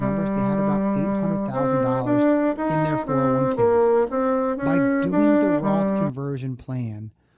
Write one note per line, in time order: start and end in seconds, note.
0.00 1.52 G3
1.52 2.03 C4
2.04 2.55 D4
2.56 3.06 D#4
3.06 3.56 C4
3.56 4.07 A#3
4.10 4.56 C4
4.56 5.07 C#4
5.11 5.62 D4
5.62 6.10 G3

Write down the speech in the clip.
numbers. They had about $800,000 in their 401ks. By doing the Roth conversion plan,